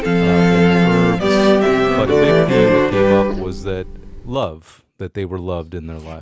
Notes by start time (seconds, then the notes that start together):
0.00 F3 C4 A4 F5
1.18 G3 B3 G4 D5
1.61 C4 E5
1.67 C3
1.85 B3
2.05 D3 A3 F#4 D5
2.25 E3 G4
2.46 F#3 D4 A4 C5
2.68 D3 F#4
2.91 G3 G4 B4